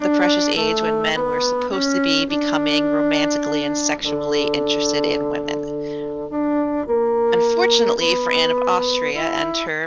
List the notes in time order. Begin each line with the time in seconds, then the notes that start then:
0.00 D4
0.55 A3
1.14 B3
1.70 C#4
2.28 D4
4.03 D3
6.29 D4
6.86 A#3
7.97 B3
9.14 E4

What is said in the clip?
the precious age when men were supposed to be becoming romantically and sexually interested in women. Unfortunately for Anne of Austria and her